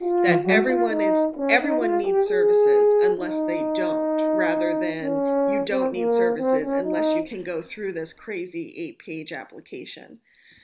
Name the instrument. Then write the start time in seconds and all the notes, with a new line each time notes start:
horn
0.00 F4
0.44 F#4
0.68 F4
0.88 D#4
1.36 C#4
1.59 D#4
1.80 F4
2.04 G4
2.26 G#4
3.17 D#4
4.99 C#4
5.69 C4
5.93 A#3
6.37 C4
6.60 C#4
6.82 D#4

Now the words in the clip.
that mm-hmm. everyone is everyone needs services unless they don't, rather than you don't need services unless you can go through this crazy eight page application.